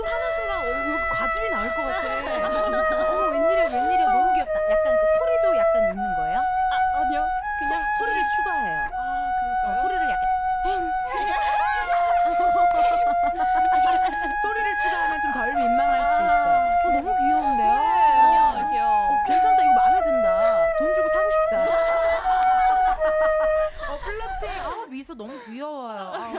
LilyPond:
\new Staff \with { instrumentName = "flute" } { \time 4/4 \tempo 4 = 81 e''2. dis''4~ | dis''8 e''8 fis''4 dis''4 e''4 | fis''2 gis''2 | fis''2. gis''4 |
f''2 fis''4 gis''4~ | gis''4 f''2 fis''8 gis''8 | a''4 gis''4 fis''4 e''4 | dis''4 e''4 fis''4 dis''4 | }